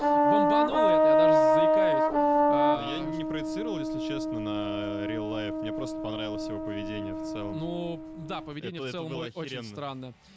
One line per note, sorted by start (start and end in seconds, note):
0.00 0.70 D4
0.73 2.12 D#4
2.12 2.78 D4
2.78 8.53 D#4